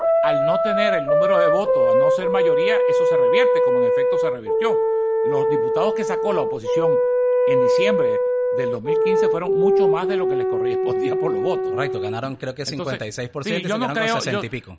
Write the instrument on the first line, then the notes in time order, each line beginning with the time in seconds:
horn
0.00 E5
1.07 D5
1.64 C5
2.20 B4
4.45 A4
6.63 B4
8.84 A4
9.44 G4
9.98 F#4